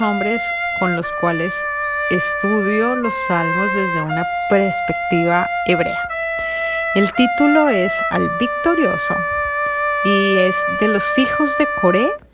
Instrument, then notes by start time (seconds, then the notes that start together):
trumpet
0.00 F5
1.02 D5
3.03 C5
4.08 F5
6.09 E5
7.14 F5
7.65 E5
8.11 D5